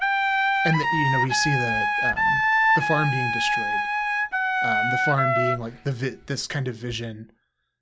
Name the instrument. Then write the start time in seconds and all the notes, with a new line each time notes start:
trumpet
0.00 G5
0.73 B5
0.82 A#5
1.29 G#5
2.15 A5
2.79 G#5
4.31 F#5
5.17 E5